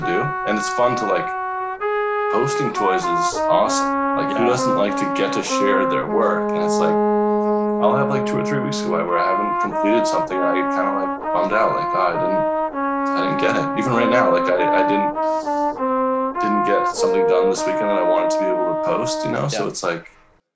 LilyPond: \new Staff \with { instrumentName = "trombone" } { \time 4/4 \tempo 4 = 99 fis'2. gis'4~ | gis'8 fis'8 f'8 dis'8 cis'4. c'8 | cis'4 c'4 gis2~ | gis2. f'4 |
dis'4 cis'4. dis'8 f'4 | dis'4 cis'2 c'4 | d'4 dis'8 d'8 c'4 f'4 | ais4 dis'2. | }